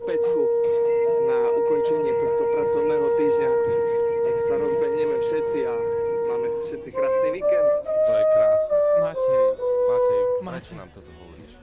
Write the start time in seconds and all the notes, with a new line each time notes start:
0.00 A#4
6.93 C5
7.40 D5
7.85 D#5
8.69 D5
9.14 C5
9.58 B4